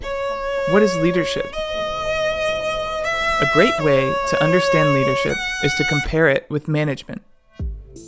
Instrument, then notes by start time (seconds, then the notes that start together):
violin
0.02 C#5
1.53 D#5
3.04 E5
3.79 C#5
5.29 F#5